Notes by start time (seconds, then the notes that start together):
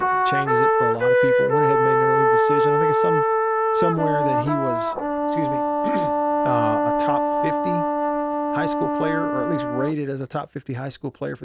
0.00 F#4
0.46 A4
1.00 B4
1.49 A4
3.96 D4
4.46 E4
4.98 D4